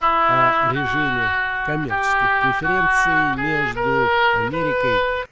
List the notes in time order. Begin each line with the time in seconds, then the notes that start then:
0.01 E4
0.74 F#4
1.89 G4
2.62 F#4
3.36 G#4
3.75 A#4
4.52 B4